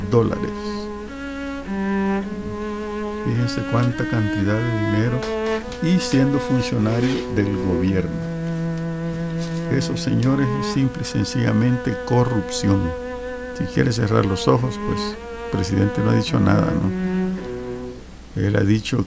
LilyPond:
\new Staff \with { instrumentName = "cello" } { \time 4/4 \tempo 4 = 107 gis2 cis'4 g4 | gis2 cis'4 dis'4 | e'4 a4 b2 | b,2 e2~ |
e2~ e16 gis4 b8.~ | b1~ | b4 ais4 gis4 ais4 | b4 e4 fis4 b,4 | }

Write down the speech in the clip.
dólares. Fíjense cuánta cantidad de dinero y siendo funcionario del gobierno. Eso, señores, es simple y sencillamente corrupción. Si quiere cerrar los ojos, pues el presidente no ha dicho nada, ¿no? Él ha dicho